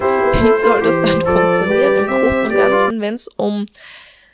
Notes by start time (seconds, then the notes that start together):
0.00 C4 E4 G4 C5
0.22 B3
0.39 A3 A4
0.61 F4 B4
0.81 E3 G4 C5
1.25 F3 A4 D5
1.65 G3 G4 B4
2.07 C4 C5 E5
2.49 G3 B4 D5
2.71 F4